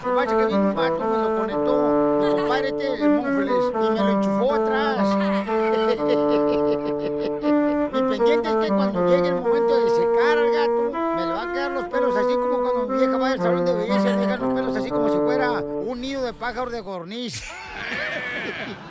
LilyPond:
\new Staff \with { instrumentName = "bassoon" } { \time 4/4 \tempo 4 = 121 b8 a8 g8 e8 a4 d4~ | d2 d'8 cis'8 b8 a8 | g4 a4 g4 a4 | d2. d'4 |
c'8 ais8 a8 g8 f4 ais4~ | ais2 e'4 f'4 | b2 c'4 f4 | g4 c4 d2 | }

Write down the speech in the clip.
Lo que pasa es que vino un vato, me lo conectó, mi compadre este, el Monfles, y me lo enchufó atrás. mi pendiente es que cuando llegue el momento de secar al gato, me le va a quedar los pelos así como cuando mi vieja va al salón de belleza y le dejan los pelos así como si fuera un nido de pájaro de gorniz.